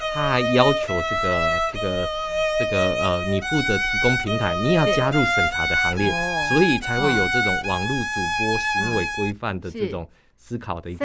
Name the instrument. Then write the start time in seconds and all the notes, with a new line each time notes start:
violin
0.00 D#5
0.87 E5
1.74 D#5
3.41 F#5
4.26 D#5
5.12 F5
5.51 F#5
5.97 G#5
6.81 F#5
7.63 G#5